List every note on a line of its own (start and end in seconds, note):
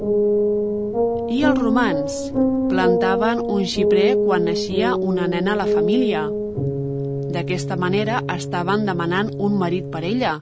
0.00 0.93 G#3
0.93 1.40 A#3
1.41 1.86 C4
1.86 2.33 C#4
2.34 2.80 C4
2.80 3.74 A#3
3.75 4.69 G#3
4.69 5.60 F#3
5.60 6.54 G#3
6.57 10.31 C#3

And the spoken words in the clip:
I els romans plantaven un xiprer quan naixia una nena a la família. D'aquesta manera estaven demanant un marit per ella,